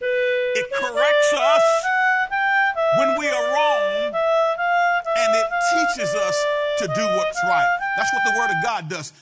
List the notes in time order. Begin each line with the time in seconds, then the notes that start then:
0.01 B4
0.70 C#5
0.94 D5
1.38 E5
1.82 F#5
2.29 G5
2.74 E5
3.21 D5
4.12 E5
4.56 F5
5.04 E5
5.49 F5
5.98 D5
6.87 D#5
7.33 F5
7.79 G5